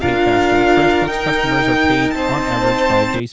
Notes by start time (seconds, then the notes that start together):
0.00 D4 F4 A#4 F5
1.06 D#4 G5
2.10 C4 C5 A5